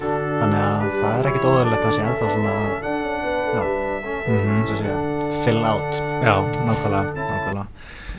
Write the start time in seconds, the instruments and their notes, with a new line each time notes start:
0.00 tuba D3, trombone D4, horn F#4, trumpet A4
0.79 tuba G3, horn G4, trumpet B4
1.21 tuba F#3, trombone E4, trumpet C#5
1.40 tuba E3
1.61 tuba F#3, trombone D4, horn A4, trumpet D5
1.82 tuba D3
2.00 tuba A3, trombone C#4, trumpet E5
2.21 tuba B3, trombone D4
2.41 tuba C#4, trombone E4
2.62 tuba A3, trombone C#4
2.82 trombone D4, tuba D4, trumpet F#5
3.02 tuba C#4
3.22 tuba B3, horn B4
3.45 tuba A3
3.61 tuba G3, trumpet E5
4.01 tuba A3, trombone C#4, horn A4
4.24 tuba G3, trombone B3
4.42 tuba F#3, trombone C#4
4.62 tuba E3
4.83 tuba D3, trombone D4, trumpet F#5
7.15 tuba C#4, trombone E4, trumpet A5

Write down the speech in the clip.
Þannig að það er ekkit óðurlegt að hann sé ennþá svona, já, mm og segja, fill out. já, nákvæmlega, nákvæmlega.